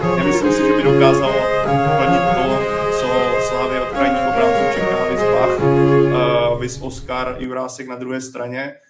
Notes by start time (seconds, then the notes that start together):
0.00 F3 G#4 C#5
0.21 F#3 F#4 A#4
0.32 F4
0.42 G#3 D#4 G#4 C5
0.82 C#3 F4 C#5
1.22 G#3 G#4 C5 D#5
1.65 C#3 C#5 F5
1.85 D#3
2.06 F3
2.28 F#3
2.47 G#3 C5 D#5
3.91 C#4 C#5 F5
4.12 C4
4.33 A#3 A#4
4.56 G#3
4.76 F#3 D#5
5.16 G#3 G#4 C5
5.40 F#4
5.58 C#3 F4 G#4 C#5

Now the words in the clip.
Nemyslím si, že by dokázal plnit to, co Slávě od krajních obránců čeká, vys Bach, uh, vys Oscar Jurásek na druhé straně,